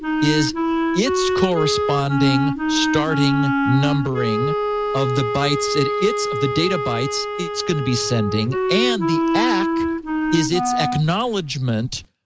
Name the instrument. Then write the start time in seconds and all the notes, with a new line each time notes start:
clarinet
0.00 D#4
0.52 E4
1.02 F#4
1.52 G#4
2.05 C#4
2.55 D#4
3.05 C#4
4.12 G#4
8.49 F#4
8.97 E4
10.02 D#4
10.49 B3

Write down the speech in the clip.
is its corresponding starting numbering of the bytes it, it's of the data bytes it's going to be sending and the ACK is its acknowledgement